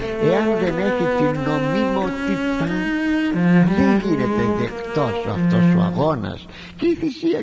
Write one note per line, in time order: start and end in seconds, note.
0.00 0.67 A3
0.69 1.35 B3
1.35 2.01 C4
2.03 2.67 C#4
2.67 3.34 D#4
3.34 3.67 F3
3.67 4.00 G3
4.01 4.68 G#3
4.68 5.33 A#3
5.33 6.00 F3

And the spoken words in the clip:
εάν δεν έχει την νομιμότητα δεν γίνεται δεκτός αυτός ο αγώνας. Και η θυσία